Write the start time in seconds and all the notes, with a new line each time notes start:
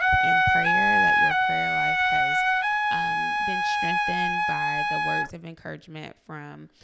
0.00 F#5
0.64 G#5
1.30 F#5
2.62 G#5